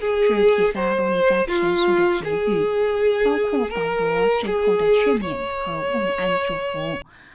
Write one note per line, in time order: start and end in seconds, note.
0.00 0.74 G#4
0.74 1.47 C5
1.47 2.21 F4
2.24 3.70 G#4
3.70 4.44 A#4
4.46 5.20 G#4
5.21 7.02 C#5